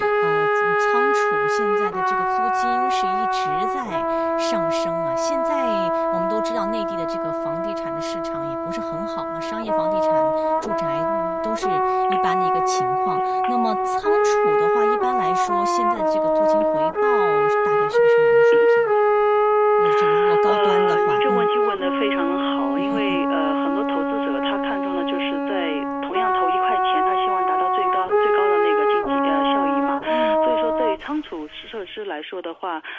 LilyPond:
\new Staff \with { instrumentName = "trombone" } { \time 4/4 \tempo 4 = 62 gis'2 fis'2 | e'1~ | e'2 dis'4 e'4 | fis'2~ fis'8 gis'4 fis'8 |
f'8 dis'4 gis'4 ais'4 gis'8~ | gis'2~ gis'8 cis'4.~ | cis'2. fis'4~ | fis'4 gis'4 cis'4 dis'4 | }